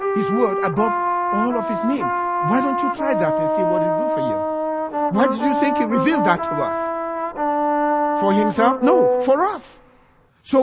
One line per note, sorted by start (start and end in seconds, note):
0.00 0.73 G4
0.76 1.49 F4
1.49 1.98 E4
2.00 2.97 F4
2.97 4.91 D#4
4.91 5.13 D4
5.13 5.37 C4
5.39 5.88 D4
5.88 6.10 C4
6.10 6.34 D4
6.37 7.35 E4
7.36 8.55 D4
8.55 8.78 C4
8.78 9.27 B3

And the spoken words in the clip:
His word above all of His name. Why don't you try that and see what it do for you? Why did you think He revealed that to us? For Himself? No, for us. So